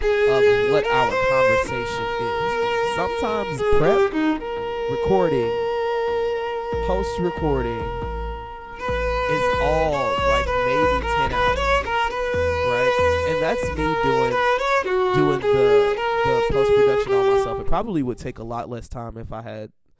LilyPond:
\new Staff \with { instrumentName = "violin" } { \time 4/4 \tempo 4 = 109 gis'4. ais'8 c''4 ais'4~ | ais'2~ ais'8 gis'8 g'8 dis'8 | ais'1~ | ais'1 |
b'2 cis''4 b'4 | ais'8 b'8 cis''8 ais'8 b'2~ | b'4 ais'4 b'8 cis''8 fis'4 | gis'4 ais'4 gis'4 g'4 | }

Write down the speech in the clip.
of what our conversation is. Sometimes prep, recording, post recording is all like maybe 10 hours, right? And that's me doing doing the the post production on myself. It probably would take a lot less time if I had